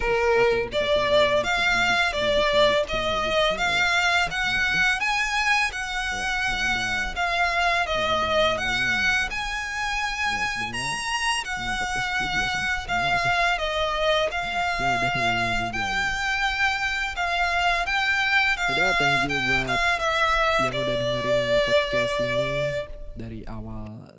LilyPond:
\new Staff \with { instrumentName = "violin" } { \time 4/4 \tempo 4 = 84 ais'4 d''4 f''4 d''4 | dis''4 f''4 fis''4 gis''4 | fis''2 f''4 dis''4 | fis''4 gis''2 ais''4 |
fis''2 f''4 dis''4 | f''2 g''2 | f''4 g''4 f''4 g''8 f''8 | e''4 d''2. | }